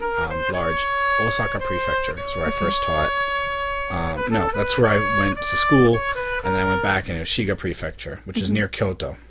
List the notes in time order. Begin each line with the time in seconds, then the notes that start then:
0.00 A#4
0.29 C5
0.53 C#5
1.59 C5
2.16 C#5
4.16 B4
4.30 A4
4.53 B4
4.84 C#5
5.35 D5
5.92 C#5
6.15 B4
6.43 A#4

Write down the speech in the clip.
um, large. Osaka Prefecture is where I first taught. Um, no, that's where I went to school, and then I went back was Shiga Prefecture, which is near Kyoto.